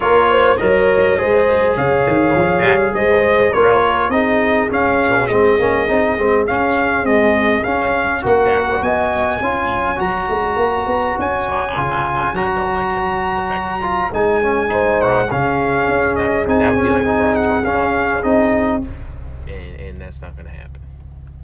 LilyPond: <<
  \new Staff \with { instrumentName = "trumpet" } { \time 4/4 \tempo 4 = 102 cis''4 dis''2 f''4~ | f''4 dis''4 cis''4 dis''4 | f''4 dis''2 f''4 | dis''4 f''4 fis''4 gis''4~ |
gis''4 ais''2 gis''4~ | gis''4 ais''2. | gis''4. fis''8 f''4. dis''8 | gis''4. fis''8 f''4 dis''4 | }
  \new Staff \with { instrumentName = "horn" } { \time 4/4 ais'8 c''8 cis''4 c''4 cis''4~ | cis''4 c''4 ais'4 gis'4~ | gis'1~ | gis'2 ais'4 dis''4 |
cis''1~ | cis''1~ | cis''4 c''4 gis'2~ | gis'1 | }
  \new Staff \with { instrumentName = "trombone" } { \time 4/4 f'4 ais'4 gis'2~ | gis'2 f'4 dis'4 | cis'4 c'8 cis'8 dis'8 c'8 cis'4 | gis4 cis'4 fis'2 |
f'4 fis'2. | f'4 fis'2~ fis'8 f'8 | dis'8 cis'8 dis'4 cis'2 | dis'8 cis'8 dis'4 cis'4 dis'4 | }
  \new Staff \with { instrumentName = "tuba" } { \time 4/4 ais4 fis4 gis4 cis8 dis8 | f8 g8 gis4 ais4 c'4 | cis'4 gis8 ais8 c'8 gis8 cis'4 | c'4 cis'4 ais4 b4 |
cis'4 fis8 gis8 ais8 b8 cis'4 | cis4 fis2. | gis2 cis4 cis'4 | c'2 cis'4 c'4 | }
>>